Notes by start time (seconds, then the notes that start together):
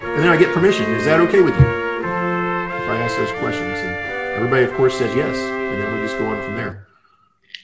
0.00 A#3 F4 A#4 C#5
0.66 A3 F#4 C5 D#5
1.32 A#3 F4 A#4 C#5
2.02 F3 A4 C5
2.66 F4 A4 C5 F5
3.04 E4
3.33 D4 D5
4.03 B3 G4
4.70 C4 C5 E5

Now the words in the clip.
and then I get permission. Is that okay with you? If I ask those questions, and everybody, of course, says yes, and then we just go on from there.